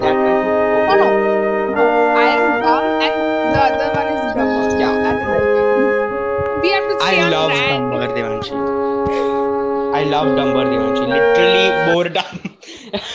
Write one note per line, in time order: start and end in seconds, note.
0.00 0.86 C4
0.00 1.72 D#4
0.00 0.42 G4
0.00 1.75 D#5
0.42 0.86 G#4
0.87 1.74 G3
0.87 4.36 A#4
1.73 2.59 A#3
1.73 2.60 D4
1.73 2.61 F5
2.59 3.46 D#4
2.59 5.21 D#4
2.59 4.34 G5
3.47 4.34 C#4
4.35 5.22 C4
4.35 5.22 G#4
4.35 6.09 G#5
5.22 6.10 G#3
5.22 8.48 G#4
5.22 6.09 C5
6.09 10.20 C#4
6.09 8.48 C#5
6.09 11.09 F5
8.48 10.21 C#4
8.48 10.20 G#4
10.20 11.05 C4
10.20 11.08 G#4
10.20 11.94 C#5
11.05 11.92 A#3
11.05 11.94 A#4
11.05 11.94 G5